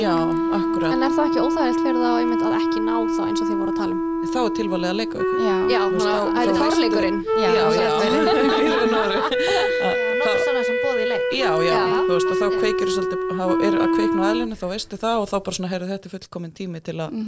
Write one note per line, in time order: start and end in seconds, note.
0.00 5.15 E4
5.15 6.19 F#4
6.21 7.23 E4
7.23 9.30 A4
9.30 11.37 B4
11.37 13.44 F#4
13.44 14.47 E4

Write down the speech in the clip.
já, akkurat. En er það ekki óþægilegt fyrir þá einmitt að ekki ná þá eins og þið voru að tala um þá er tilvalið að leika ykkur já, Já, að þá- það er forleikurinn Já, já, já. Nota svona sem bóði í leik já, já, Já. þú veist, og þá kveikir svolítið, þá er að kveikna á eðlinu, þá veistu það og þá bara svona, heyrðu þetta er fullkomin tími til að mm.